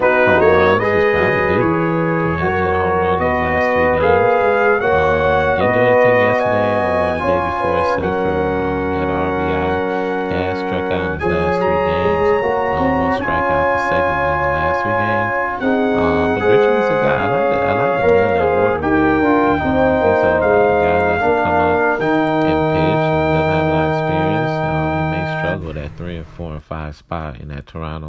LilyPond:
<<
  \new Staff \with { instrumentName = "trumpet" } { \time 4/4 \tempo 4 = 75 b'8 cis''8 dis''4 cis''2 | dis''4 f''4 fis''4 dis''4 | gis''2 fis''2~ | fis''2 gis''8 ais''4.~ |
ais''8 gis''2. fis''8~ | fis''4. f''2 g''8~ | g''4. f''2 g''8~ | g''1 | }
  \new Staff \with { instrumentName = "horn" } { \time 4/4 fis'4 b'2 ais'4 | b'2 cis''4 b'4 | dis''4 cis''8 b'8 ais'2~ | ais'2 cis''2~ |
cis''2.~ cis''8 gis'8~ | gis'8 c''4 cis''4. c''8 ais'8~ | ais'8 c''2 ais'4.~ | ais'1 | }
  \new Staff \with { instrumentName = "trombone" } { \time 4/4 dis'4 gis'2 fis'4~ | fis'4 gis'4 fis'2~ | fis'4 f'4 cis'2~ | cis'2 gis'4. fis'8~ |
fis'8 f'2. dis'8~ | dis'8 gis'2 ais'8 gis'8 g'8 | f'8 dis'2 d'4 dis'8~ | dis'1 | }
  \new Staff \with { instrumentName = "tuba" } { \time 4/4 b8 ais8 gis8 fis8 e4 fis4 | b4 ais8 gis8 ais4 b4~ | b4 cis'4 fis2~ | fis2 f8 fis8 gis8 ais8 |
c'8 cis'2. c'8~ | c'8 gis4 cis'4 ais4 dis'8 | d'8 c'8 ais8 gis4 ais4 dis8~ | dis1 | }
>>